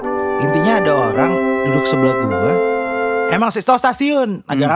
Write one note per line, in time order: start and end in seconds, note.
0.00 1.14 B3
0.00 1.15 D4
0.00 2.26 G4
0.00 1.14 D5
1.14 2.26 C4
1.14 3.39 C4
1.14 2.27 E5
2.26 3.39 A3
2.26 3.39 A4
2.26 3.39 F5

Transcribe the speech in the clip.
Intinya ada orang duduk sebelah gua. Emang sih tau stasiun agak Hmm.